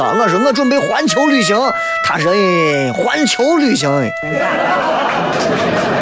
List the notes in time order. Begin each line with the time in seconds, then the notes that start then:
0.01 A4
0.53 C#5
1.07 D#5
1.62 E5
2.19 C#5
2.71 F#5
3.79 E5